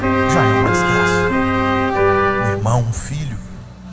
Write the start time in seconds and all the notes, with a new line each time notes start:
0.00 C4 G4 C5 D#5
0.66 F3 G#4 F5
1.28 C4 G4 D#5
1.92 G3 B4 D5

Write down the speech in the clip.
já é uma desgraça. Um irmão, um filho.